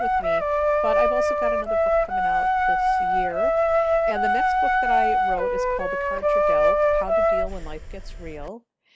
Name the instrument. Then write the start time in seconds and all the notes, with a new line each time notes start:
flute
0.00 F#5
0.22 E5
0.40 D5
1.65 E5
2.07 F#5
3.31 E5
4.13 F#5
5.37 B4
5.78 C#5
6.21 D5
7.07 E5